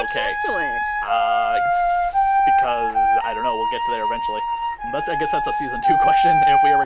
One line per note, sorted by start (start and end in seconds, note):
0.00 1.05 G#5
1.07 2.12 F5
2.12 2.65 G5
2.65 2.91 G#5
2.94 3.20 G5
3.20 4.78 A#5
4.78 5.82 G#5
5.82 6.84 G5